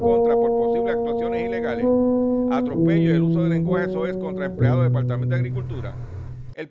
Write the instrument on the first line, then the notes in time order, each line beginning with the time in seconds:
tuba
0.00 A#3
1.80 B3
2.74 E3
3.65 F#3
4.59 B2